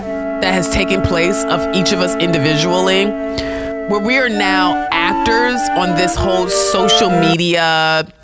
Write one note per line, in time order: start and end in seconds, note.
0.00 4.29 A3
0.00 4.32 C#4
0.00 6.44 A4
0.00 4.29 E5
4.29 4.91 D4
4.29 4.89 D4
4.29 4.89 F#5
4.89 5.50 C#4
4.89 5.50 E4
4.89 5.50 A5
5.50 6.12 D4
5.50 5.82 D4
5.50 5.83 G5
5.83 6.15 E4
5.83 6.14 F5
6.12 6.73 A#3
6.12 6.43 F4
6.12 6.45 E5
6.43 6.73 G4
6.43 7.06 D5
6.43 6.76 D5
6.75 7.07 A3
6.75 7.05 A4
6.75 7.34 F5
7.07 7.34 G3
7.07 7.34 A#4
7.07 7.34 E5